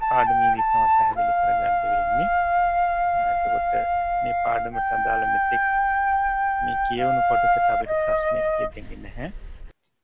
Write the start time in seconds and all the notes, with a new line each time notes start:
0.00 A5
0.26 G5
0.57 A5
1.15 F5
4.70 G5
6.97 F5
7.85 D#5